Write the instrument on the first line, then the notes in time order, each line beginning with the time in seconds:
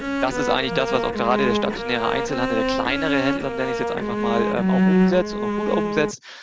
cello
0.00 C#4
0.30 B3
0.58 A#3
1.13 G#3
1.76 A#3
2.28 C4
2.88 C#4
3.40 A#3
4.00 G#3
4.57 F#3
5.13 G#3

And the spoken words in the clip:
Das ist eigentlich mhm. das, was auch gerade der stationäre Einzelhandel, der kleinere Händler, nenne ich es jetzt einfach mal, ähm, auch umsetzt und auch gut umsetzt